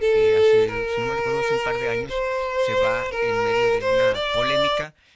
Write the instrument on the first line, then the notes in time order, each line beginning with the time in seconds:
violin
0.00 A4
0.67 A#4
2.09 C5
3.11 A#4
3.80 C5
4.14 D5